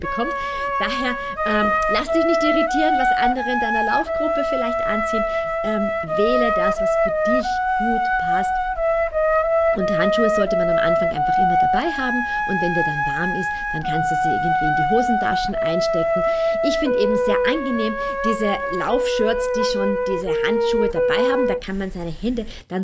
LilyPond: \new Staff \with { instrumentName = "flute" } { \time 4/4 \tempo 4 = 89 cis''2 dis''4 e''4 | fis''4 gis''4 e''2~ | e''4 dis''4 e''8 dis''8 fis''4~ | fis''4 e''8 dis''8 e''8 dis''4 e''8~ |
e''8 fis''4 gis''2~ gis''8~ | gis''8 fis''2~ fis''8 e''4~ | e''4 b'4 cis''2 | b'2 ais'4 b'4 | }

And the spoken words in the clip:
bekommt. Daher ähm, lass dich nicht irritieren, was andere in deiner Laufgruppe vielleicht anziehen. Ähm, wähle das, was für dich gut passt Und Handschuhe sollte man am Anfang einfach immer dabei haben und wenn der dann warm ist, dann kannst du sie irgendwie in die Hosentaschen einstecken. Ich finde eben sehr angenehm diese Laufshirts, die schon diese Handschuhe dabei haben. Da kann man seine Hände dann